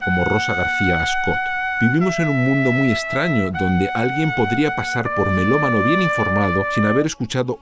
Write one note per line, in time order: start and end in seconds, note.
0.00 2.00 F#5
2.00 3.51 E5
3.53 5.04 F#5
5.04 7.05 D5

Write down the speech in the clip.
como Rosa García Ascot. Vivimos en un mundo muy extraño donde alguien podría pasar por melómano bien informado sin haber escuchado